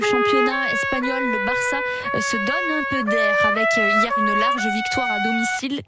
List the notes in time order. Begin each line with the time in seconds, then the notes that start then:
0.01 G#4
0.50 C#5
1.02 B4
2.03 C#5
3.06 D5
3.55 E5
4.09 C#5
4.57 F#5